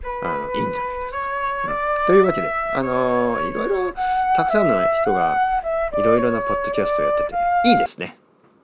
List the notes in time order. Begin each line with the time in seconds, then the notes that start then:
0.03 B4
1.12 C#5
1.67 D5
2.23 E5
2.81 C#5
3.94 F#5
4.49 E5
5.05 F#5
5.62 E5
5.91 D5
6.16 C#5
6.72 D5
7.31 F5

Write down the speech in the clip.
あのいいんじゃないですか。うん、というわけであのいろいろたくさんの人がいろいろなポッドキャストをやってていいですね。